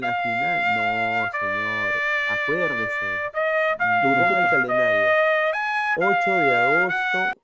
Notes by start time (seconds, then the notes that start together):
0.01 F5
1.32 D5
3.33 D#5
3.79 F5
4.67 D#5
5.52 G#5
6.00 F5
6.88 F#5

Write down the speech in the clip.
la final. No, señor. Acuérdese. Ponga el calendario. 8 de agosto,